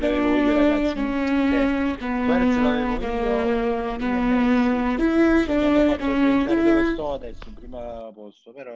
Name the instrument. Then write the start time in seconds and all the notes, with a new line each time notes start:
viola
0.00 D4
0.95 C#4
2.00 B3
3.00 A#3
3.99 B3
4.99 E4
5.47 D4
6.00 C#4
6.48 E4